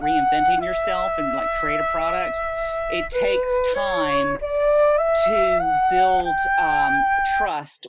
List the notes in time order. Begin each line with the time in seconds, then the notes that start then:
0.00 F#5
0.60 E5
3.12 B4
3.74 C#5
4.41 D5
4.97 E5
5.59 F#5
6.24 G5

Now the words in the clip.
reinventing yourself and like create a product, it takes time to build um, trust